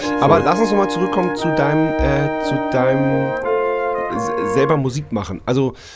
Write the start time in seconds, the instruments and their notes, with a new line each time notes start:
0.00 tuba D4, trombone F4, horn A#4, trumpet G#5
1.37 trombone D#4, tuba D#4, trumpet G5
2.42 tuba D4
2.74 tuba C4, horn C5
3.08 tuba A#3
3.43 tuba A3, trombone F4, trumpet F5
3.94 trumpet D#5
4.13 tuba A#3, horn A#4, trumpet C#5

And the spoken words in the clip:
Aber lass uns nochmal zurückkommen zu deinem, äh, zu deinem selber Musik machen. Also,